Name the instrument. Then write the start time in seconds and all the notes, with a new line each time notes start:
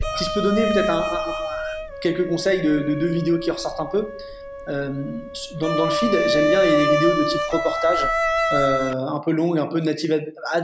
violin
0.02 D#5
1.89 C#5
5.62 D5
7.51 E5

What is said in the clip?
si je peux donner peut-être un, quelques conseils de, deux vidéos qui ressortent un peu. Euh, dans, dans, le feed, j'aime bien les, vidéos de type reportage, euh, un peu longues, un peu native ads.